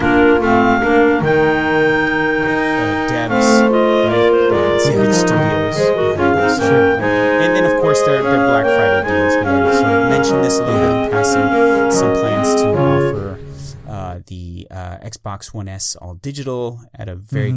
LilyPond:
<<
  \new Staff \with { instrumentName = "clarinet" } { \time 4/4 \tempo 4 = 146 ais'4 f''2 g''4~ | g''1 | f''4 dis''4 d''8 c''8 d''4 | dis''2. f''4 |
g''4 gis''2 dis''4 | f''4 g''4 gis''4 f''4~ | f''4 dis''2 f''4~ | f''4 dis''2 cis''4 | }
  \new Staff \with { instrumentName = "horn" } { \time 4/4 f'2 ais'2~ | ais'1 | c''2 ais'2~ | ais'2 c''8 ais'8 gis'4 |
ais'4 c''2. | cis''2 c''4 gis'4 | ais'2 gis'2 | ais'2 gis'2 | }
  \new Staff \with { instrumentName = "clarinet" } { \time 4/4 d'4 c'4 d'4 dis'4~ | dis'1 | c'4 f'2. | dis'2 gis'8 fis'8 f'8 dis'8 |
cis'4 dis'2 gis'4~ | gis'4 ais'4 dis'4 cis'4~ | cis'2 c'4 cis'4~ | cis'2 c'4 f'4 | }
  \new Staff \with { instrumentName = "double bass" } { \time 4/4 ais4 a4 ais4 dis4~ | dis2 dis'2 | a2 ais4 gis4 | g8 f8 dis4 gis4 cis'8 c'8 |
ais4 gis2. | cis'4 ais4 gis4 cis'8 c'8 | ais8 gis8 fis4 gis4 cis'8 c'8 | ais8 gis8 fis4 gis4 cis4 | }
>>